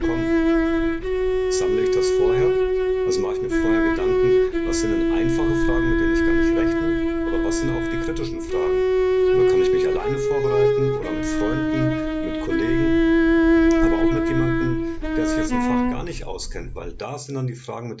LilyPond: \new Staff \with { instrumentName = "viola" } { \time 4/4 \tempo 4 = 120 e'2 fis'2~ | fis'2. e'4 | fis'4 e'2.~ | e'1~ |
e'4 fis'2. | gis'2 dis'2~ | dis'4 e'2.~ | e'2 dis'4 b4 | }